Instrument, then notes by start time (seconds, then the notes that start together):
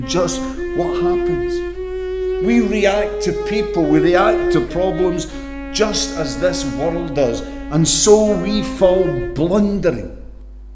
viola
0.00 C4
0.57 F4
1.74 F#4
2.95 G#4
3.83 F#4
4.09 F4
4.68 D#4
5.30 C#4
8.24 C4
8.79 F4